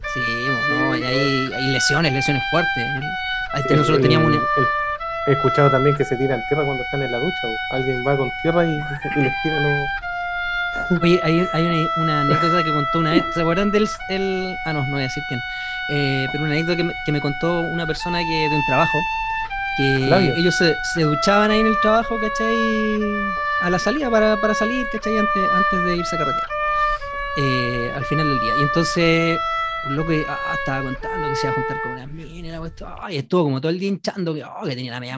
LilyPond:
\new Staff \with { instrumentName = "oboe" } { \time 4/4 \tempo 4 = 60 d''4 e''8 fis''8 g''4 fis''8 e''8 | d''4 e''4 fis''2~ | fis''4 g''4 f''4 e''4~ | e''2 fis''2~ |
fis''2 a''4. g''8 | fis''4 e''8 d''8 cis''4 d''4 | cis''4 d''4 e''8 d''8 cis''4 | d''4 e''4 cis''4 a'4 | }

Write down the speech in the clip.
Sí, bueno, no, y hay, hay lesiones, lesiones fuertes. Sí, nosotros teníamos una, he escuchado también que se tiran tierra cuando están en la ducha. o Alguien va con tierra y, y les tira los. Oye, hay, hay una, una anécdota que contó una vez, ¿se acuerdan del, el, ah, no, no voy a decir quién, Eh, pero una anécdota que me, que me contó una persona que, de un trabajo, que Flavio. ellos se, se duchaban ahí en el trabajo, ¿cachai? A la salida para, para salir, ¿cachai? Antes, antes de irse a carretear, eh, al final del día. Y entonces, un loco que, ah, estaba contando que se iba a juntar con unas minas, y la cuestión, ay, estuvo como todo el día hinchando, que, oh, que tenía la media